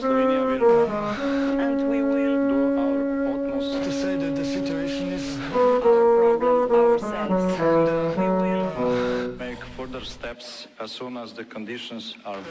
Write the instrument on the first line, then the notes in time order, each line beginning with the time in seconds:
bassoon
0.00 C4
0.59 A#3
0.87 G#3
1.15 C#4
5.51 B3
5.81 A#3
6.38 B3
6.68 A#3
7.01 G#3
7.28 F#3
7.56 E3
8.15 F#3
8.74 B2